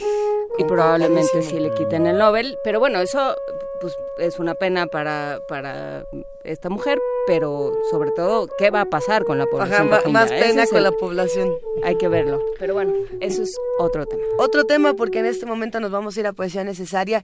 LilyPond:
\new Staff \with { instrumentName = "horn" } { \time 4/4 \tempo 4 = 124 gis'4 ais'4 c''4 cis''4 | dis''4 cis''2.~ | cis''1~ | cis''2 b'4. a'8~ |
a'4 b'8 cis''8 fis'8 b'8 ais'4 | b'4 a'2 b'4 | a'2 g'4 fis'4 | b'4 a'4. g'8 fis'4 | }